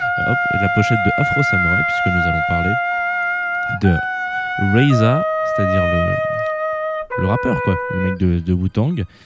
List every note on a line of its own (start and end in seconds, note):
0.00 3.82 F5
3.83 4.89 F#5
4.89 7.07 D#5
7.10 8.19 B4